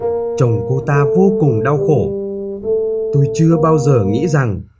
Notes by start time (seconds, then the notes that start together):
0.00 A#3
0.91 A3
1.74 G3
2.62 A3
3.51 A#3